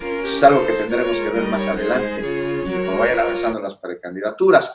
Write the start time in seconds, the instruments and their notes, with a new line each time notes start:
0.00 cello A#3, viola C#4, violin F4 A#4
0.22 violin G4
0.45 viola D#4, violin A4 C5
0.87 viola F4, violin A#4 C#5
1.13 cello G#3
1.33 cello G3, viola D#4, violin D#5
1.56 violin C#5
1.76 cello G#3, violin G#4 C5
2.22 cello C#3, viola F4, violin C#5
2.65 cello F#3, viola F#4, violin A#4
2.86 cello G#3
3.10 cello A#3, viola F4